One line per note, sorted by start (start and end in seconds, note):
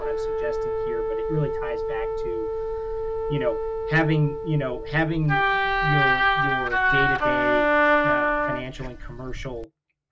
0.00 5.28 A4
5.28 6.70 G4
6.70 7.18 F#4
7.20 8.64 D4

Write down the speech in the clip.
what I'm suggesting here. But it really ties back to, you know, having you know having your your day to day financial and commercial